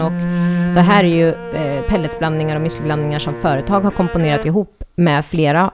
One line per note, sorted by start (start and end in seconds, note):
0.00 1.11 F3
1.14 2.23 A#3
2.23 3.90 A#2
3.92 4.19 A#3
4.20 4.45 A3